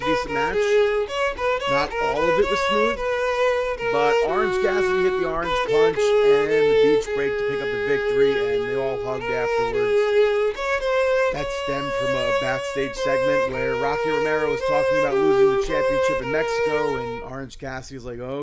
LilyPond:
\new Staff \with { instrumentName = "violin" } { \time 4/4 \tempo 4 = 111 b'8 ais'8 gis'4 cis''8 b'8 cis''8 ais'8 | b'8 cis''4 b'4. ais'4 | fis'2 b'8 a'8 gis'4 | a'4 gis'2.~ |
gis'4 ais'4 gis'4. cis''8 | c''4 cis''2. | c''4 ais'2 c''4 | g'4 c''4 ais'2 | }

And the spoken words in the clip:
decent match. Not all of it was smooth, but Orange Cassidy hit the orange punch and the beach break to pick up the victory, and they all hugged afterwards. That stemmed from a backstage segment where Rocky Romero was talking about losing the championship in Mexico, and Orange Cassidy's like, oh,